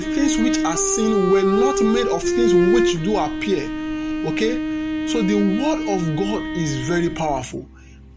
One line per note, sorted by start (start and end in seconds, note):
0.00 0.73 D#4
0.73 2.21 G4
2.21 2.95 F4
2.97 7.41 D#4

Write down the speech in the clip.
things which are seen were not made of things which do appear. Okay? So the word of God is very powerful.